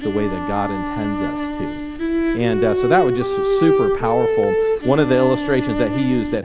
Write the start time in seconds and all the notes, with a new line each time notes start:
0.00 D4
1.99 E4
2.39 F#4
3.19 G4
4.00 A4
4.80 D4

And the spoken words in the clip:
the way that God intends us to. And uh, so that was just super powerful. One of the illustrations that he used that